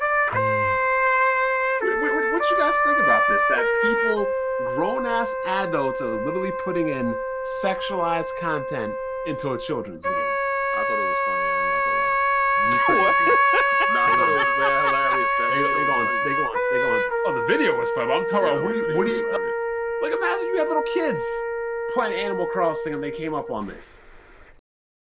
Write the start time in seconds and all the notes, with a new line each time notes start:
0.00 D5
0.34 C5
1.80 A4
2.39 D5
3.57 A#4
4.15 C5
10.03 C#5
16.53 B4
17.10 A#4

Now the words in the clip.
What, what, what you guys think about this? That people, grown ass adults, are literally putting in sexualized content into a children's game. I thought it was funny. I'm not gonna lie. You What? crazy? Nah, I thought it was man, hilarious. That they, video they was go on. funny. They go on. They go on. Oh, the video was funny. But I'm talking Yeah, about what do you? What do you? Like, imagine you have little kids playing Animal Crossing and they came up on this.